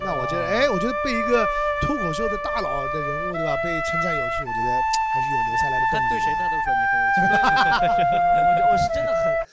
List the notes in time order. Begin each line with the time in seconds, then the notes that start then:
0.00 D5
3.33 E5
4.44 A5
6.65 G5
7.77 F5
8.88 E5